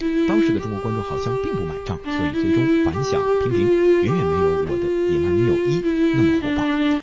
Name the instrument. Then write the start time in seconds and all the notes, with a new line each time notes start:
viola
0.00 E4
0.58 G4
2.04 D4
2.33 E4
2.93 G4
3.50 F4
4.07 G4
4.68 F4
5.83 E4
6.41 D4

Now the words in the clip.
当时的中国观众好像并不买账，所以最终反响平平，远远没有《我的野蛮女友一》那么火爆。